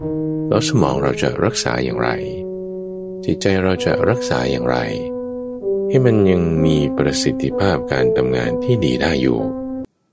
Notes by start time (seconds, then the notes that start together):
0.00 D#3
0.95 G#3
1.87 F#3
3.75 B3
5.61 G3
6.55 C4
7.50 B3
7.95 A3
8.43 B3
9.37 C4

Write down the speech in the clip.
แล้วสมองเราจะรักษาอย่างไรจิตใจเราจะรักษาอย่างไรให้มันยังมีประสิทธิภาพการทำงานที่ดีได้อยู่